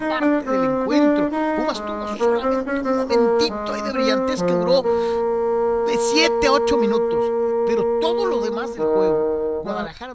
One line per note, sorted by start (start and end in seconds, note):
0.00 0.19 D#4
0.19 0.41 D4
0.46 0.89 C4
0.89 1.31 D4
1.31 1.73 D#4
1.73 2.17 G#3
2.19 2.40 A#3
2.41 2.63 C4
2.66 2.83 C#4
2.83 3.05 C4
3.08 3.48 A#3
3.48 3.92 G#3
3.93 4.36 C4
4.36 4.80 F3
4.82 8.76 A#3
8.76 9.63 D#3
9.63 9.85 G#3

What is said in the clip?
parte del encuentro. Pumas tuvo solamente un momentito ahí de brillantez que duró de 7 a 8 minutos, pero todo lo demás del juego, Guadalajara